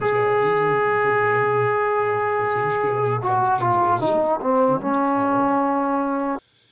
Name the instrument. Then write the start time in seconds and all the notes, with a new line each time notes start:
trombone
0.00 G#4
3.21 F#4
3.60 F4
4.00 D#4
4.41 C4
4.80 C#4